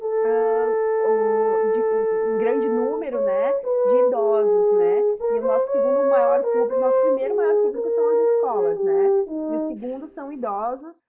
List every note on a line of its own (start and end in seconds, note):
0.00 3.08 A4
3.11 3.62 C#5
3.63 4.14 B4
4.14 5.16 G#4
5.20 5.41 A#4
5.41 5.66 C5
5.67 6.43 C#5
6.43 6.69 A#4
6.69 7.21 C5
7.22 7.73 G#4
7.74 8.50 A#4
8.50 8.75 G#4
8.75 9.26 G4
9.26 9.77 D#4